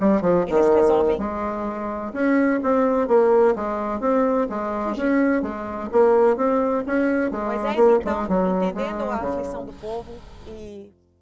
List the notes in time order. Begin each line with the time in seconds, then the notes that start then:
0.00 G3
0.21 F3
0.49 D#3
1.18 G#3
2.13 C#4
2.63 C4
3.08 A#3
3.55 G#3
4.00 C4
4.49 G#3
4.96 C#4
5.42 G#3
5.91 A#3
6.36 C4
6.86 C#4
7.31 G#3
7.75 A#3
8.04 G#3
8.28 F#3
8.73 G#3
9.20 C#3